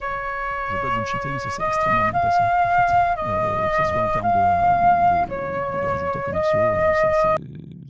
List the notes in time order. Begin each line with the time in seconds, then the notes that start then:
0.00 C#5
1.58 D#5
2.12 F5
3.16 D#5
4.22 F5
5.28 C#5
6.33 D#5